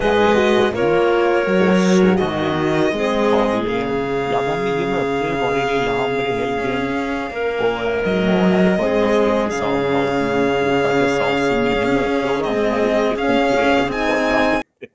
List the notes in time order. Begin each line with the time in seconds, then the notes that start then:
0.00 G#3 G#4 B4 D#5
0.35 F#4
0.72 A#3 F4 A#4 C#5
1.45 F#3 F#4
2.16 D#3 F#4 D#5
2.91 G#3 C4 G#4
3.65 C#3 C#4 F5
6.57 C#4
7.30 A#3 A#4
8.04 F#3 D#5
8.77 G#3 C4 G#4
9.50 C#3 C#4 F5
11.73 C#4
12.43 G#3 C4 D#5
13.16 C#4 F5
13.87 C4 D#4 G#5